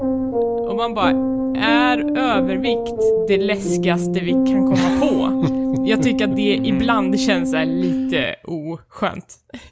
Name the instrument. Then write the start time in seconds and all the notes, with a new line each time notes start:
tuba
0.00 C4
0.32 A#3
1.01 C4
1.64 D4
2.33 C4
2.64 A#3
2.96 A3
3.29 G3
3.64 F3
4.27 C4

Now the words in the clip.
Och man bara, är övervikt det läskigaste vi kan komma på? Jag tycker att det ibland känns här lite oskönt.